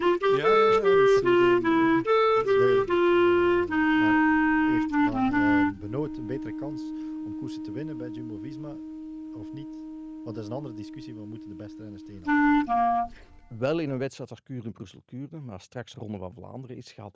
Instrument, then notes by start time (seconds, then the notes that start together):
clarinet
0.00 F4
0.20 G4
0.42 A4
0.82 G4
1.22 F4
1.61 E4
2.04 A4
2.45 G4
2.87 F4
3.67 D#4
4.89 D4
5.12 C4
5.30 D4
5.71 D#4
12.24 D4
12.66 A#3